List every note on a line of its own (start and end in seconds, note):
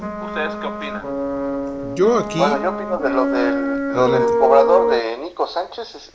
0.00 1.00 G#3
1.01 2.00 C#3
2.00 2.97 G#3
2.97 3.97 C#4
4.04 5.00 A#3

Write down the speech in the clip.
¿Ustedes qué opinan? Yo aquí. Bueno, yo opino de lo del, lo del cobrador de Nico Sánchez.